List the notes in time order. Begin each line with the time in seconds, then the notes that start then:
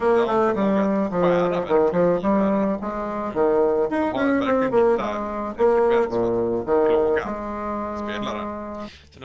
0.00 A#3
0.26 A3
0.54 G3
1.11 F3
1.68 D#3
1.92 F3
2.22 G3
2.81 G#3
3.33 D#3
3.90 D#4
4.14 C#4
4.45 C4
4.70 A#3
4.98 G#3
5.58 A#3
6.08 A#2
6.65 D#3
7.24 G#3